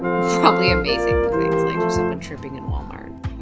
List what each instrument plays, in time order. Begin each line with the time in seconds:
0.00 tuba F3, trombone C4, horn A4, trumpet F5
0.84 trombone A#3, tuba A#3, horn F4, trumpet D5
1.31 tuba E3, horn G4, trumpet C5
1.73 tuba F3, trombone A3, horn F4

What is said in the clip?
probably amazing things like someone tripping in Walmart